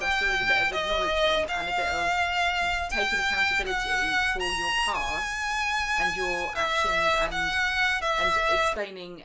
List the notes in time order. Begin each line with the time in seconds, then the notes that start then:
0.00 G5
0.72 D#5
1.48 F5
2.90 G5
3.66 F#5
4.39 A#5
4.94 G#5
6.55 E5
7.31 F#5
8.01 E5